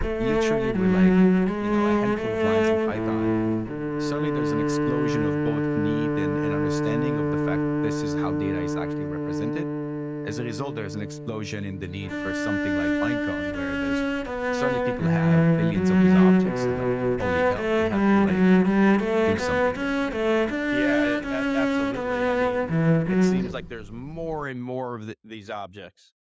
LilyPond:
\new Staff \with { instrumentName = "cello" } { \time 4/4 \tempo 4 = 82 a4 fis4 gis4 a4 | a,4 d2.~ | d1~ | d1~ |
d8 d'2 cis'4 b8~ | b8 e4 fis4 b,4 b8 | a8 g8 fis8 g8 a8 b8 cis'8 a8 | d'4 cis'4 b4 e8 fis8 | }